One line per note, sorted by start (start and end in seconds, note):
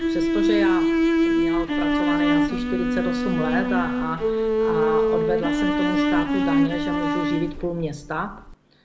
0.00 1.67 E4
1.68 2.49 D4
2.49 4.16 B3
4.20 5.42 A3
5.42 6.25 D4
6.25 6.67 C#4
6.70 7.53 D4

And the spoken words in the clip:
přestože já jsem měla odpracovaný asi 48 let a, a, a odvedla jsem tomu státu daně, že můžu živit půl města